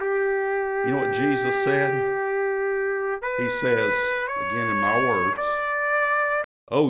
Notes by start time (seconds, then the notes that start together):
0.00 G4
3.21 B4
4.27 C#5
5.36 D5